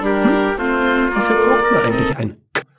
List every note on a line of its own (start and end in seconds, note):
0.00 0.54 G3
0.00 0.54 D4
0.00 0.58 G4
0.00 0.57 A#4
0.56 1.09 A3
0.56 1.11 C4
0.56 1.63 F4
0.56 1.10 C5
1.09 2.13 A#3
1.09 1.34 A#3
1.09 1.91 D5
1.34 1.60 A3
1.63 1.89 A#3
1.63 1.89 A#4
1.89 2.13 C4
1.89 2.13 A4
1.89 2.13 D#5